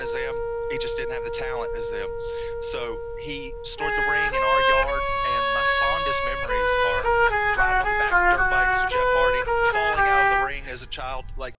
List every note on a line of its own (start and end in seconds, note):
0.00 3.78 A#4
3.78 4.31 G#4
4.31 4.86 C5
4.86 6.48 C#5
6.48 7.02 B4
7.03 7.30 A#4
7.30 7.57 G#4
7.57 7.84 F#4
7.84 8.10 G#4
8.10 8.36 F4
8.36 8.90 F#4
8.91 9.45 B4
9.46 9.73 A#4
9.73 9.96 G#4
9.96 10.50 G4